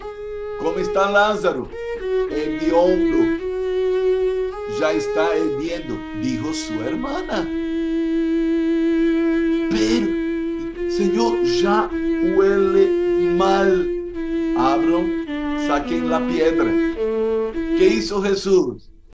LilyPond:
\new Staff \with { instrumentName = "viola" } { \time 4/4 \tempo 4 = 106 gis'2. ais'8 fis'8 | dis'4 e'4 fis'2 | gis'2 dis'2~ | dis'4 e'2.~ |
e'2. f'4~ | f'4 e'4 f'2~ | f'4 e'2 d'4 | b4 e'4 a4 e'4 | }